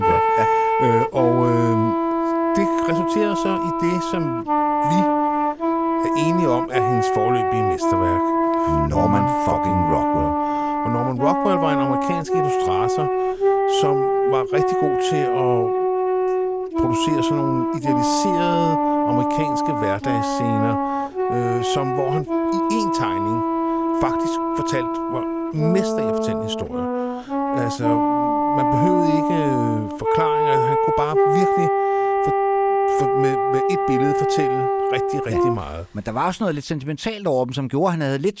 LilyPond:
\new Staff \with { instrumentName = "saxophone" } { \time 4/4 \tempo 4 = 54 a'4 e'2. | d'4 e'4 fis'4 e'4 | d'2 cis'4 fis'4 | g'4 fis'2 e'4 |
d'2 cis'4 fis'4 | e'2. a4 | b8 cis'8 d'2 a'4 | g'2.~ g'8. f'16 | }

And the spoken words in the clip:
godt. Ja. Øh, og øh, det resulterer så i det, som vi er enige om, er hendes forløbige mesterværk. Norman fucking Rockwell. Og Norman Rockwell var en amerikansk illustrator, som var rigtig god til at producere sådan nogle idealiserede amerikanske hverdagsscener, øh, som hvor han i en tegning faktisk fortalt, var mester i at fortælle en historie. Altså, man behøvede ikke øh, forklaringer. Han kunne bare virkelig for, for, med, med et billede fortælle rigtig, rigtig ja. meget. Men der var også noget lidt sentimentalt over dem, som gjorde, at han havde lidt